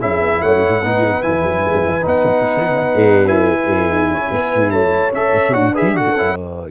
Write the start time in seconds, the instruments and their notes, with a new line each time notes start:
0.00 tuba C#4, trombone E4, horn G#4, trumpet E5
0.20 tuba B3
0.41 tuba A3, horn C#5, trumpet F#5
0.80 tuba B3, trombone D#4, horn B4
1.22 tuba E3, trombone E4, trumpet G#5
1.43 tuba F#3
1.65 tuba G#3
1.83 tuba E3
2.01 tuba B3, trombone D#4, trumpet F#5
3.26 trombone E4, tuba E4, trumpet G#5
3.89 tuba D#4
4.10 tuba C#4, horn C#5
4.31 tuba B3, horn B4
4.70 tuba A3, horn C#5, trumpet A5
5.12 tuba C#4, trombone A4, trumpet E5
5.52 tuba D4, trombone F#4, trumpet F#5
5.72 trombone G#4, horn B4, trumpet E5
5.95 trombone F#4, horn A4, trumpet F#5
6.15 tuba C#4, trombone E4